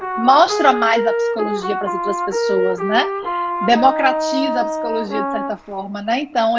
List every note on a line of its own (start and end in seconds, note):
0.00 0.46 F#4
0.48 0.93 G#4
0.93 1.38 A#4
1.38 1.61 G#4
1.62 1.85 F#4
1.85 2.31 F4
2.31 2.77 A#4
2.77 3.23 G4
3.25 3.71 F4
3.74 5.08 D#4
5.08 5.54 C#4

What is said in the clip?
mostra mais a psicologia para as outras pessoas, né? democratiza a psicologia de certa forma, né? Então